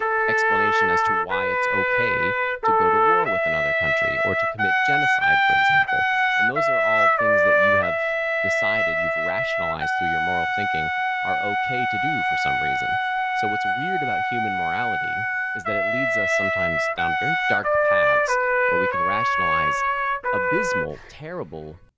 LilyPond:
\new Staff \with { instrumentName = "trumpet" } { \time 4/4 \tempo 4 = 92 a'2 b'2 | a'4 e''2 fis''4 | g''4 fis''4 e''4 d''4 | e''2. fis''4~ |
fis''1~ | fis''1 | e''2 fis''4 d''4 | b'4 cis''2 b'4 | }